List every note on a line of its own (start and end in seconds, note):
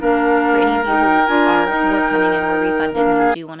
0.00 0.85 A#3
0.00 0.84 D4
0.00 3.15 A#4
0.00 0.85 F5
0.85 1.27 D#4
0.85 1.26 D#4
0.85 1.27 G5
1.26 1.67 D4
1.26 1.67 F4
1.26 1.66 G#5
1.66 2.92 D#4
1.66 2.09 D#4
1.66 2.92 G5
2.10 2.94 D#3
2.92 3.34 A#3
2.92 3.34 D4
2.92 3.34 F5
3.17 3.34 G#4